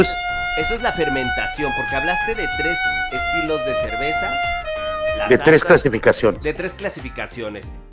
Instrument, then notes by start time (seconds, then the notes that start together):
violin
0.00 F5
0.78 F#5
1.57 G#5
2.35 F#5
3.11 F5
3.47 D#5
3.89 F5
4.64 D#5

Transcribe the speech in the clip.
Eso es es la fermentación, porque hablaste de tres estilos de cerveza Las de tres clasificaciones. De tres clasificaciones.